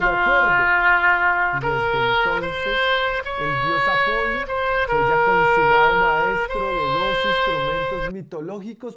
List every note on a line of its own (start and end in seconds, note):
0.00 1.61 F4
1.62 2.41 A#4
2.41 3.22 C5
3.24 4.46 C#5
4.47 4.88 C5
4.88 6.48 A#4
6.48 8.10 C5